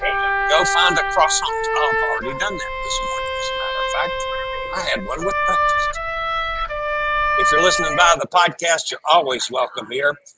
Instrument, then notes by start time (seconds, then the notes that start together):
oboe
0.00 G4
1.46 A4
2.22 C5
5.20 D5
5.94 E5
6.68 D5